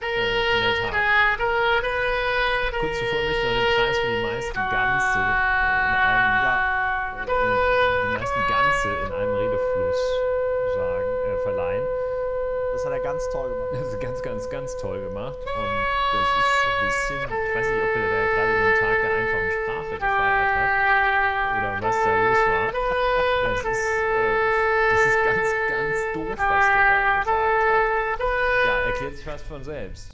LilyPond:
\new Staff \with { instrumentName = "oboe" } { \time 4/4 \tempo 4 = 66 ais'4 gis'8 ais'8 b'4 ais'4~ | ais'4 fis'2. | b'4 cis''4 b'2~ | b'1~ |
b'4 cis''2 a'4~ | a'2 g'2 | a'4 b'4 a'2~ | a'4 g'4 a'4 b'4 | }